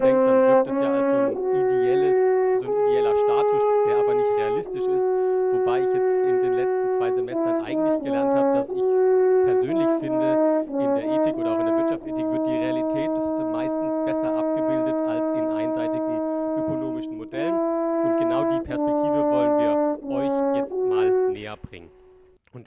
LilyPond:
\new Staff \with { instrumentName = "horn" } { \time 4/4 \tempo 4 = 90 c'4 cis'4 fis'2 | gis'2. fis'4~ | fis'2. e'8 dis'8 | cis'4 fis'4. e'8 dis'4 |
cis'8 dis'8 e'4 dis'2~ | dis'1~ | dis'2 e'2 | d'2 cis'4 fis'4 | }